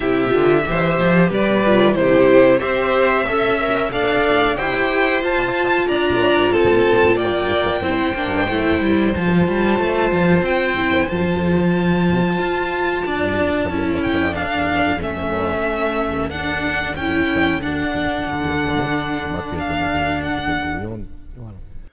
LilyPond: <<
  \new Staff \with { instrumentName = "violin" } { \time 4/4 \tempo 4 = 92 e''2 d''4 c''4 | e''2 f''4 g''4 | a''4 ais''4 a''4 g''4~ | g''2 a''2 |
g''4 a''2.~ | a''4. g''8 f''4 e''4~ | e''4 fis''4 g''4 fis''4~ | fis''2 f''4 fis''4 | }
  \new Staff \with { instrumentName = "violin" } { \time 4/4 g'4 c''4 b'4 g'4 | c''4 e''4 d''4 c''4~ | c''4 d''4 a'4 d''4 | c''1~ |
c''1 | d''4 a'2.~ | a'1~ | a'1 | }
  \new Staff \with { instrumentName = "viola" } { \time 4/4 e'8 f'8 g'4. f'8 e'4 | g'4 a'8 ais'8 a'4 g'4 | f'1 | e'8 d'8 e'4 f'2~ |
f'8 e'8 f'2.~ | f'4 e'4 d'4 cis'4~ | cis'4 d'4 e'4 d'4~ | d'1 | }
  \new Staff \with { instrumentName = "cello" } { \time 4/4 c8 d8 e8 f8 g4 c4 | c'4 cis'4 d'4 e'4 | f'4 d'4 c'4 ais4 | c'8 ais8 a8 g8 f8 g8 a8 f8 |
c'4 f2 f'4 | d'4 cis'4 d'4 a4~ | a4 d'4 cis'4 d'4 | d2 d'2 | }
>>